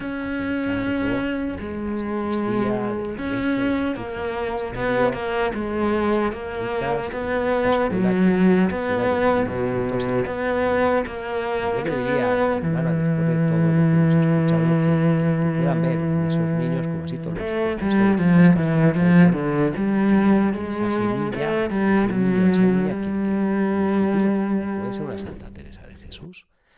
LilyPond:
\new Staff \with { instrumentName = "cello" } { \time 4/4 \tempo 4 = 76 cis'2 gis2 | cis'4 ais4 b8 ais8 gis4 | ais4 b4 fis4 b4 | b,4 b4 ais4 b4 |
e1~ | e2 a8 g8 f8 e8 | f8 d8 g4 gis4 a8 g8 | fis4 g2. | }